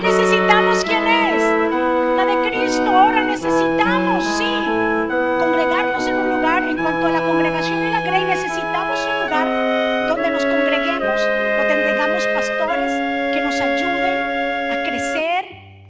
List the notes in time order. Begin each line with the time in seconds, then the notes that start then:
0.00 F#3 F#4 A4 D#5
0.83 G#3 E4 B4 E5
1.28 A3
1.70 B3 F#5
2.51 B2 D#4
3.40 E3 E4 G#5
3.84 F#3
4.23 G#3
4.64 A3
5.08 B3 F#5
5.92 B2 D#4
6.74 E3 E4 G#5
8.05 F#4
8.46 E4 G#4
8.88 C#5
9.27 C4 F#5
9.34 D#5
10.15 C#4 C#5 E5
10.99 G#3 C5 D#5
12.67 C#4 C#5 F5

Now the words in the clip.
necesitamos, ¿quién es? La de Cristo. Ahora necesitamos, sí, congregarnos en un lugar. En cuanto a la congregación y la grey, necesitamos un lugar donde nos congreguemos, donde tengamos pastores que nos ayuden a crecer,